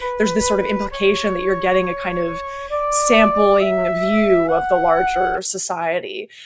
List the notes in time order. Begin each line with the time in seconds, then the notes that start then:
0.00 B4
0.90 C#5
2.70 D5
3.59 E5
4.48 F#5